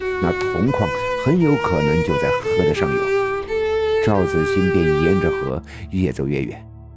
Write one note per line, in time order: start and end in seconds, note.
0.00 0.66 F#4
0.66 1.35 B4
1.39 2.07 A#4
2.07 2.41 B4
2.43 2.74 A4
2.74 3.43 G4
3.48 4.14 A4
4.14 5.50 G4